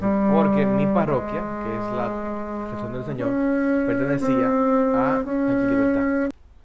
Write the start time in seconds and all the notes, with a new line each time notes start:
0.00 G3
1.05 G#3
3.18 C#4
4.20 C4
5.24 C#4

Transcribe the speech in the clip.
Porque mi parroquia, que es la Resurrección del Señor, pertenecía a Aquí Libertad.